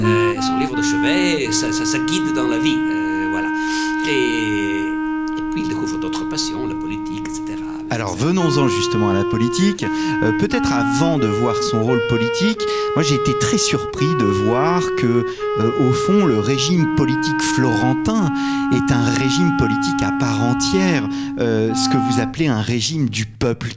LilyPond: \new Staff \with { instrumentName = "clarinet" } { \time 4/4 \tempo 4 = 86 f'8 c'8 d'4 dis'2~ | dis'1~ | dis'1 | f'2 dis'4 cis'4 |
gis'4 ais'4 gis'2 | fis'2 gis'2 | dis'2 cis'2~ | cis'2. c'4 | }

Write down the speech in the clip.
Euh, son livre de chevet, ça, ça, guide dans la vie. Euh, voilà. Et, et puis il découvre d'autres passions, la politique, etc. Alors venons-en justement à la politique. Euh, peut-être avant de voir son rôle politique, moi j'ai été très surpris de voir que, euh, au fond, le régime politique florentin est un régime politique à part entière, euh, ce que vous appelez un régime du peuple.